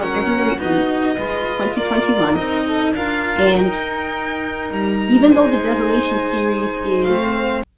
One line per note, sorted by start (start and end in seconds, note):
0.00 0.58 F#3
0.00 0.58 C#4
0.00 0.57 A#4
0.00 0.59 F#5
0.57 1.17 B3
0.57 1.17 D#4
0.57 1.16 F#4
0.57 1.76 D#5
1.16 1.76 G#3
1.16 2.36 F4
1.16 1.75 B4
1.76 2.35 A#3
1.76 2.64 A#4
1.76 2.34 D5
2.34 2.92 C4
2.34 2.95 D#4
2.34 2.93 D#5
2.65 2.94 A4
2.92 3.50 D4
2.92 3.55 F4
2.92 5.29 A#4
2.92 3.54 F5
3.55 7.08 D#4
3.55 4.70 D#4
3.55 4.72 G5
4.70 5.29 G3
4.70 5.30 A#5
5.29 7.06 G#3
5.29 7.63 C5
5.29 7.02 G#5
7.02 7.63 A3
7.02 7.61 F5
7.08 7.63 C4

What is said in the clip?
on February 8, 2021. And even though the Desolation series is